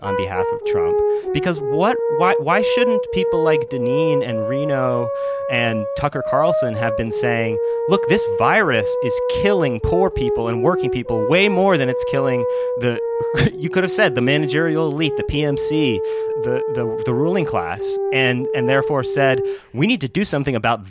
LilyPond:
\new Staff \with { instrumentName = "horn" } { \time 4/4 \tempo 4 = 98 b'8 ais'8 gis'4 fis'8 gis'8 ais'4 | b'4 ais'4 b'4 cis''4~ | cis''2 dis''4 cis''8 gis'8 | ais'2 b'2 |
a'8 gis'8 fis'4 b'8 ais'8 b'4~ | b'4 ais'4 fis'2~ | fis'8 gis'8 a'2.~ | a'4 g'4 a'4 g'4 | }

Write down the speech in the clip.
on behalf of Trump. Because what why why shouldn't people like Deneen and Reno and Tucker Carlson have been saying, look, this virus is killing poor people and working people way more than it's killing the you could have said the managerial elite, the PMC, the the the ruling class, and and therefore said we need to do something about